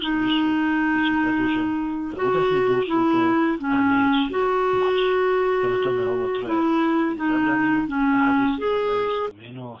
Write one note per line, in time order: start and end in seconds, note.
0.00 2.14 D#4
2.16 2.86 F#4
2.86 3.58 E4
3.58 4.30 C#4
4.30 6.44 F#4
6.45 7.16 E4
7.16 7.87 D#4
7.87 8.58 C#4
8.58 9.29 G#4